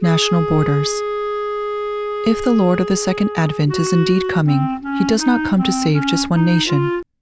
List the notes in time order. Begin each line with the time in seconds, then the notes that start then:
0.00 G#4
3.67 F#4
4.42 C4
4.80 C#4
5.16 D#4
5.54 C4
5.91 C#4
6.32 D#4
6.65 F4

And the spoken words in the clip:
national borders. If the Lord of the Second Advent is indeed coming, he does not come to save just one nation.